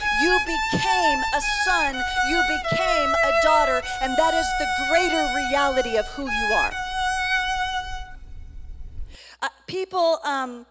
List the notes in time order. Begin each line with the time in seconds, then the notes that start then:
0.00 G#5
0.46 A5
1.41 G#5
1.93 F#5
2.63 E5
3.82 F#5
6.26 G#5
6.70 F#5